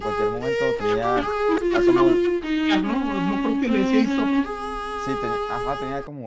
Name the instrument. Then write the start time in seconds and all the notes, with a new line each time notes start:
viola
0.01 G#4
0.42 A#4
0.79 G#4
1.03 G4
1.22 G#4
1.61 F4
2.42 D#4
2.83 C#4
3.67 C4
4.04 C#4
4.45 G#4